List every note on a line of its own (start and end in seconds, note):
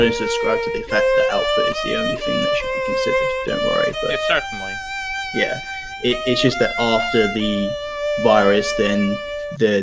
0.00 0.87 A#4
0.89 1.30 C5
1.30 1.73 D5
1.73 2.16 D#5
2.21 2.60 D5
2.60 3.47 C5
3.47 3.91 D5
3.93 4.34 D#5
4.34 6.08 G5
6.09 6.50 D#5
6.50 7.37 F5
7.39 9.57 D5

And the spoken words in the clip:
don't subscribe to the fact that output is the only thing that should be considered. Don't worry, but Yeah, certainly. Yeah, it, it's just that after the virus, then the